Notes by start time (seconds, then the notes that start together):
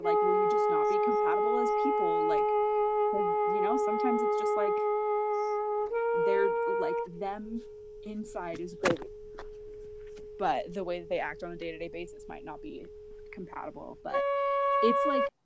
0.00 G#4
5.89 A#4
7.07 G#4
14.11 C#5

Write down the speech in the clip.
like will you just not be compatible as people? Like because you know sometimes it's just like they're like them inside is great. But the way that they act on a day-to-day basis might not be compatible but it's like